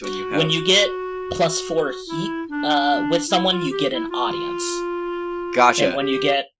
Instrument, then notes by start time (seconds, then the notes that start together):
clarinet
0.01 F#4
2.06 E4
2.48 D4
3.27 E4
3.49 F4
3.70 G4
3.91 E4
4.09 F4
5.96 G4